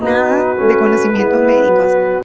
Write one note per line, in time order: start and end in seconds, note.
0.00 0.57 B3
0.00 0.56 D#4
0.00 1.13 F#4
0.00 2.23 B4
0.56 1.14 A3
0.56 1.12 C#4
1.14 1.65 G#3
1.14 2.23 B3
1.14 1.69 E4
1.65 2.21 F#3
1.65 2.23 F#4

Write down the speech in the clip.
nada de conocimientos médicos,